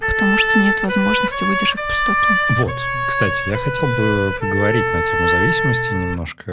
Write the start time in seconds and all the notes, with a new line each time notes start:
0.01 A4
0.87 B4
1.30 C#5
1.76 D5
2.67 C#5
3.53 B4
4.40 A4